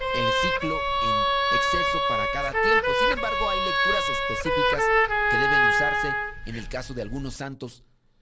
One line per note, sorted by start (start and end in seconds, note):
0.00 0.59 C5
0.59 2.51 C#5
2.53 2.82 A4
2.82 3.14 B4
3.16 4.43 C#5
4.44 4.76 B4
4.77 5.08 A4
5.08 6.36 G#4